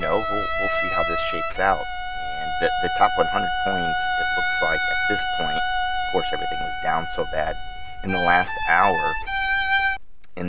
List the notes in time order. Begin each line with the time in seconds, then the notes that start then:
0.00 E5
1.54 F#5
8.07 G5
8.46 A5
9.26 G5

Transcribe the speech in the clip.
know we'll we'll see how this shakes out. And the the top 100 coins, it looks like at this point, of course, everything was down so bad in the last hour. In